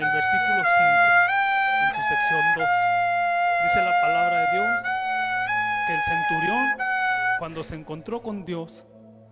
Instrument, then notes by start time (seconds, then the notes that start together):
trumpet
0.00 F#5
0.63 F5
1.28 G5
1.93 G#5
2.58 F5
4.84 F#5
5.47 G#5
6.78 F#5